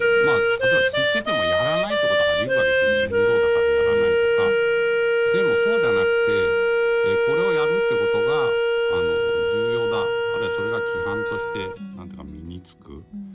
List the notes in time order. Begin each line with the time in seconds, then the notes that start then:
0.00 A#4
0.60 C5
0.92 D5
1.25 D#5
1.89 D5
2.47 C5
3.09 A#4